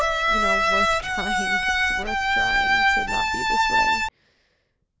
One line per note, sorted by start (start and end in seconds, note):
0.00 1.02 E5
1.02 2.04 F#5
2.06 3.07 G5
3.07 4.09 A5